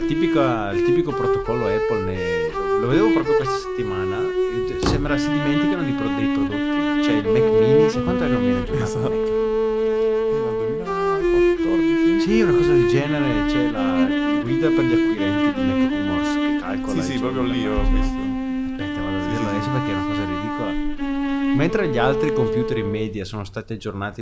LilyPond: \new Staff \with { instrumentName = "viola" } { \time 4/4 \tempo 4 = 83 e'4 f'8 g'8 a'4 ais'8 g'8 | e'8 a'16 g'16 fis'2 d'4 | cis'4 d'4 a4 b4 | a2. g'8 f'8 |
e'4 f'4 d'4 c'8 d'8 | e'4 d'8 c'8 d'4 c'4~ | c'2 d'2~ | d'4 cis'4 a2 | }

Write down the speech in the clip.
tipica, il tipico protocollo Apple, ne- lo, lo vedevo proprio questa settimana, sembra si dimenticano di pro- dei prodotti. C'è il Mac mini, sai quanto è che non viene aggiornato il Mac mini? È dal 2014? Sì, una cosa del genere, c'è la guida per gli acquirenti di Mac Rumors che calcola Sì, sì, proprio lì ho visto. Aspetta, vado a Sì, vederlo sì, adesso sì. perché è una cosa ridicola. Mentre gli altri computer in media sono stati aggiornati